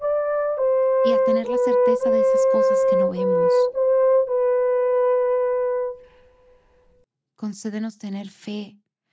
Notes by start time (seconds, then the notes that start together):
0.00 D5
0.57 C5
1.44 B4
1.99 C5
3.14 B4
3.74 C5
4.27 B4